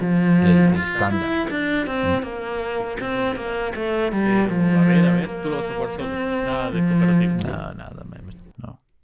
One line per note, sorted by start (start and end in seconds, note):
0.00 0.75 F3
0.75 1.10 F4
1.10 1.48 E4
1.50 1.86 D4
1.86 2.22 C4
2.22 2.97 A#3
3.00 3.35 C4
3.35 3.73 A#3
3.75 4.12 A3
4.12 4.49 G3
4.49 5.24 F3
5.25 5.99 A#3
5.99 6.72 C4
6.72 7.47 F3